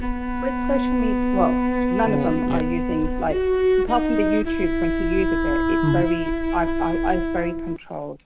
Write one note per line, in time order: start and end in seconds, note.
0.00 3.29 B3
3.29 3.85 F#4
3.88 4.43 D#4
4.44 7.76 E4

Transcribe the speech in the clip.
with social media, well, none of Oh, them yeah. are using like apart from the YouTube when he uses it, it's Mhm. very I, I, I it's very controlled.